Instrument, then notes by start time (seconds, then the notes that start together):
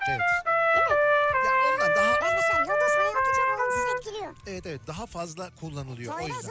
trumpet
0.00 G5
0.18 F5
0.45 E5
0.88 D5
1.33 C5
1.77 D5
2.21 E5
2.68 D5
3.14 C5
3.58 B4